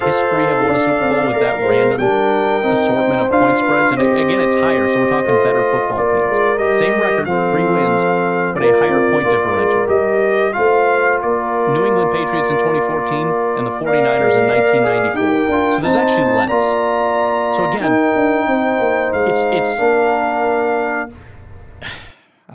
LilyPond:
<<
  \new Staff \with { instrumentName = "trumpet" } { \time 4/4 \tempo 4 = 91 f''2. g''4~ | g''4 f''4 dis''2~ | dis''4 d''4 dis''4 f''4~ | f''4 d''2 dis''4 |
f''4 d''2.~ | d''4 f''2 g''4 | a''4 ais''2 g''4~ | g''4 f''2. | }
  \new Staff \with { instrumentName = "horn" } { \time 4/4 c''4 d''4. c''8 ais'4~ | ais'8 c''4 b'8 c''2~ | c''4 ais'2 a'4~ | a'4 f'4 ais'2 |
c''4 ais'2.~ | ais'4 d''2 ais'4 | c''4 d''2 ais'4 | c''2 ais'2 | }
  \new Staff \with { instrumentName = "trombone" } { \time 4/4 a'2 ais'4 d'4 | dis'4 f'4 g'2 | f'2 g'4 c'4~ | c'4 ais4 f'4 g'4 |
f'1~ | f'4 ais'4. gis'8 g'8 f'8 | dis'4 f'2 dis'4~ | dis'2 d'2 | }
  \new Staff \with { instrumentName = "tuba" } { \time 4/4 f'8 dis'8 d'8 c'8 ais8 gis8 g4 | c'4 d'4 c'2 | a4 ais8 gis8 g4 f4~ | f4 ais8 c'8 ais8 gis8 g4 |
a4 ais2.~ | ais4. gis8 ais4 dis'8 d'8 | c'4 ais2 dis'8 d'8 | c'8 ais8 gis4 ais2 | }
>>